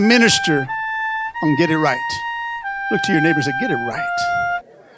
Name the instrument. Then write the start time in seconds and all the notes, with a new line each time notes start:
clarinet
0.00 G5
0.66 A5
1.33 A#5
2.63 G5
3.95 F5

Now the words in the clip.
minister on get it right. Look to your neighbors and say, get it right.